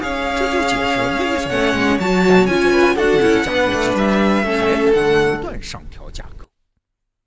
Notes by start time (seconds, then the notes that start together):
0.00 C#4 G#4 C#5 F5
1.48 A3 C#4 F#5
1.74 G#3
1.99 F#3 F#4 A5
2.46 C#4 F4 G#5
2.71 B4
2.95 D4 F#4 A4 F#5
3.20 C#4 E4
3.46 B3 D4 B4
3.72 A3
3.94 G3 E5
4.42 A3 C#4 A4
4.93 D3 A3 F#5